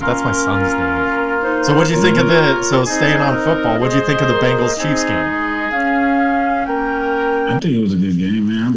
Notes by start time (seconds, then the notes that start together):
0.00 A#3 C#4 F4 A#4
1.42 D#4 C5
1.90 F4 A#4 C#5
2.84 C4 D#4 G#4 D#5
3.31 A#4
3.79 G#3 G#4 C5
4.30 A#3
4.76 C4 D#4 G#4
5.26 G#3
5.70 C#4 F5
6.65 A#3 A#4 G5